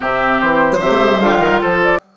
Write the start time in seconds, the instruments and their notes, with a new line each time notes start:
0.00 bassoon C3, clarinet C4, oboe G4, flute E5
0.40 bassoon E3, flute C5
0.76 bassoon C3, oboe C5, flute E5
0.83 clarinet G4
1.20 bassoon D3, clarinet F4, flute F5
1.39 bassoon D#3, oboe A#4
1.61 bassoon F3, oboe A4, flute C5
1.83 flute D5